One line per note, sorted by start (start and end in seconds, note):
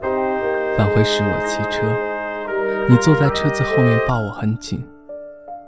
0.02 0.41 C4
0.02 2.89 D#4
0.02 0.82 G4
0.02 2.47 C5
0.41 0.83 A#3
0.82 2.47 G#3
0.82 2.46 G#4
2.46 3.67 G3
2.46 3.69 A#4
2.46 3.29 A#4
2.89 3.27 F4
3.27 4.09 G4
3.27 4.10 D#5
3.67 4.09 A3
3.67 4.10 C5